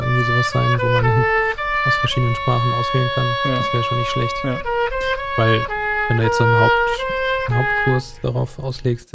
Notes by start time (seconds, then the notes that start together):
0.00 D5
0.51 C#5
0.78 B4
1.02 A4
1.57 D5
2.10 C#5
4.64 A#4
4.91 C5
5.17 C#5
5.68 G#4
6.22 A#4
6.98 C5
7.50 G#4